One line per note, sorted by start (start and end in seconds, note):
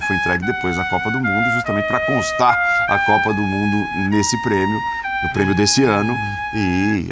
0.00 0.41 G#5
0.41 1.23 F#5
1.23 1.64 F5
1.64 2.47 D#5
2.47 2.87 F5
2.87 3.28 G5
3.28 4.10 G#5
4.11 5.03 A#5
5.03 5.34 G5
5.34 6.99 G#5